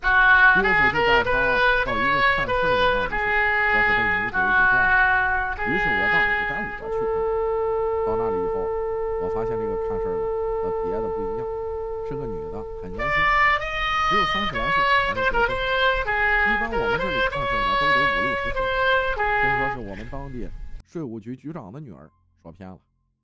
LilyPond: \new Staff \with { instrumentName = "oboe" } { \time 4/4 \tempo 4 = 97 fis'4 gis'8 ais'8 b'4 cis''4 | b'4 gis'2 fis'4~ | fis'4 gis'2 a'4~ | a'1~ |
a'1~ | a'4 d''4 dis''4. cis''8~ | cis''8 c''16 ais'16 c''4 gis'4 ais'8 c''8 | cis''2 c''4 gis'4 | }